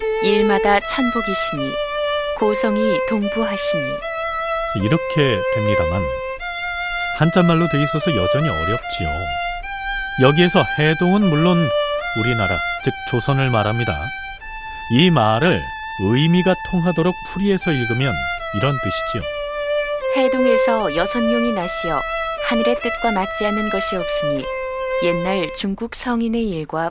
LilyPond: \new Staff \with { instrumentName = "violin" } { \time 4/4 \tempo 4 = 75 a'4 e''4 d''4 c''4 | d''4 e''4 c''2 | f''4 e''4 d''8 e''8 f''4 | g''2 d''4 f''4 |
g''2 a''2~ | a''2 g''8 f''8 e''4 | d''4 c''4 d''4 e''4 | d''8 e''16 f''16 e''4 d''8 c''4. | }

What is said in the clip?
일마다 천복이시니 고성이 동부하시니 이렇게 됩니다만 한자말로 돼 있어서 여전히 어렵지요. 여기에서 해동은 물론 우리나라 즉 조선을 말합니다. 이 말을 의미가 통하도록 풀이해서 읽으면 이런 뜻이지요. 해동에서 여선용이 나시어 하늘의 뜻과 맞지 않는 것이 없으니 옛날 중국 성인의 일과